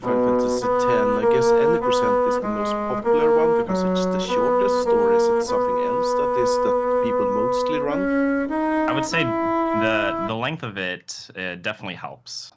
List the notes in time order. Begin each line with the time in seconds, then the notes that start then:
0.02 B2
0.60 B3
1.21 A#3
1.80 B3
2.42 G#3
3.03 A#3
3.67 F#3
4.27 B3
4.84 A#3
5.46 B3
7.87 C#4
8.48 D#4
9.10 E4